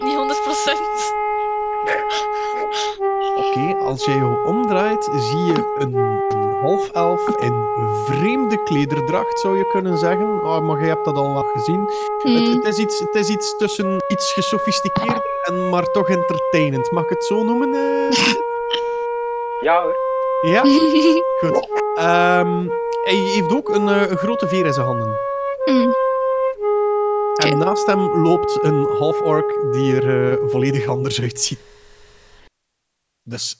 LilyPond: \new Staff \with { instrumentName = "saxophone" } { \time 4/4 \tempo 4 = 61 gis'2. g'4 | gis'2 g'4 gis'4~ | gis'4 ais'4 gis'2~ | gis'2 cis''2 |
c''4 ais'2. | c''2 gis'4 ais'4 | gis'8 cis''4. c''4 gis'4~ | gis'1 | }